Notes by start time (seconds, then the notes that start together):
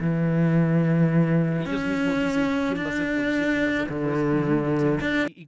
0.00 E3
1.65 C#4
2.76 D4
3.88 D3
5.00 D4